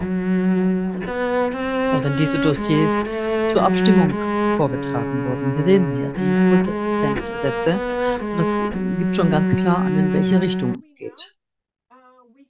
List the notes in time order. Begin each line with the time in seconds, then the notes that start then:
0.00 F#3
1.07 B3
1.52 C4
2.03 C#4
2.56 G#3
3.05 A3
3.58 F#3
4.10 G#3
4.60 C#3
6.16 F#3
6.64 G#3
7.19 A#3
7.71 B3
8.20 G#3
8.73 F#3